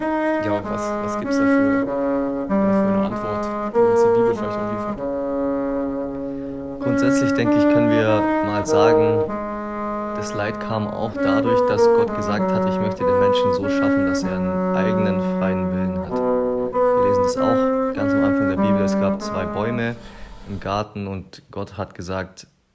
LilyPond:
\new Staff \with { instrumentName = "bassoon" } { \time 4/4 \tempo 4 = 97 dis'4 gis4 cis'4 cis4 | g4 gis4 ais4 gis4 | cis2. cis'4 | d'4 dis'4 dis4 gis4~ |
gis2 cis'8 b8 ais8 gis8 | fis4 b4 cis'4 fis4~ | fis2 b,4 b4 | c'4 cis'4 g4 gis4 | }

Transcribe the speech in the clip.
ja, was, was gibt es da für, ja, für eine Antwort, die uns die Bibel vielleicht auch liefert? Grundsätzlich denke ich, können wir mal sagen, das Leid kam auch dadurch, dass Gott gesagt hat, ich möchte den Menschen so schaffen, dass er einen eigenen freien Willen hat. Wir lesen das auch ganz am Anfang der Bibel. Es gab zwei Bäume im Garten und Gott hat gesagt,